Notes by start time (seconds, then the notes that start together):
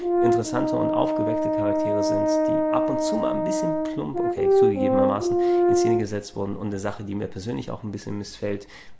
0.00 F4
0.43 D#4
4.13 F4
4.36 G4
4.74 C4
5.20 F4